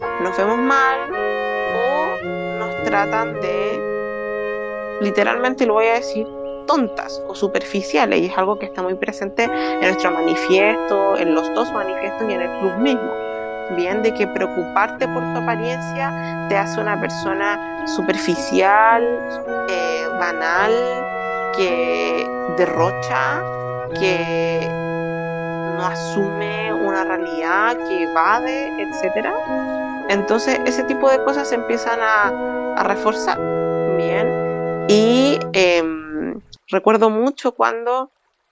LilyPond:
<<
  \new Staff \with { instrumentName = "trumpet" } { \time 4/4 \tempo 4 = 54 cis''4 dis''4 f''4 dis''4~ | dis''4 f''2.~ | f''8 fis''4 gis''2 fis''8~ | fis''4. gis''2~ gis''8~ |
gis''4. fis''4 e''4 dis''8~ | dis''4. gis''2~ gis''8~ | gis''8 fis''8 gis''2. | fis''2 e''2 | }
  \new Staff \with { instrumentName = "horn" } { \time 4/4 ais'4 c''4 cis''4 c''4~ | c''4 cis''2.~ | cis''8 b'2 cis''4.~ | cis''8 b'2.~ b'8~ |
b'8 cis''2 b'8 ais'8 b'8~ | b'1~ | b'2 dis''4 gis'4 | cis''4 b'8 a'8 gis'2 | }
  \new Staff \with { instrumentName = "trombone" } { \time 4/4 f'4 fis'4 gis'2~ | gis'1~ | gis'8 fis'4 e'2~ e'8~ | e'8 dis'4 e'2~ e'8~ |
e'4. fis'2~ fis'8~ | fis'4. e'2~ e'8~ | e'2 dis'4 e'4~ | e'4 dis'4 b2 | }
  \new Staff \with { instrumentName = "tuba" } { \time 4/4 ais4 gis8 fis8 f8 dis8 gis4~ | gis4 cis'2.~ | cis'8 dis'4 e'8 dis'8 cis'8 b8 a8~ | a8 b4 e2 e'8 |
dis'8 cis'8 b8 ais4 fis4 b8~ | b8 b,4 e2~ e8 | e'4. dis'8 cis'8 c'8 cis'8 b8 | a4 b4 e2 | }
>>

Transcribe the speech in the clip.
nos vemos mal o nos tratan de literalmente lo voy a decir, tontas o superficiales, y es algo que está muy presente en nuestro manifiesto, en los dos manifiestos y en el club mismo. Bien, de que preocuparte por tu apariencia te hace una persona superficial, eh, banal, que derrocha, que no asume una realidad, que evade, etc. Entonces, ese tipo de cosas se empiezan a, a reforzar. Bien, y em, recuerdo mucho cuando